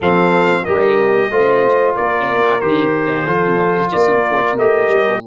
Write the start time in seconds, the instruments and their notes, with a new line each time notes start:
0.00 tuba F3, trombone C4, horn A4, trumpet F5
0.64 tuba G3, trombone G4, horn A#4, trumpet D#5
1.31 tuba A3, trombone F4, horn C5
1.95 tuba A#3, horn A#4, trumpet D5
2.60 tuba D#3, trombone G4, trumpet C5
3.24 tuba F3, trombone F4, horn A4
3.91 tuba A#3, horn A#4, trumpet D5
4.57 tuba A3, trombone G4, trumpet D#5
4.88 tuba G3